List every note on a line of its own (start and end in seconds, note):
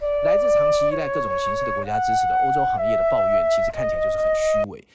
0.00 0.90 D5
0.90 1.84 C#5
1.84 2.77 F#5
2.77 3.71 E5
3.73 4.64 D#5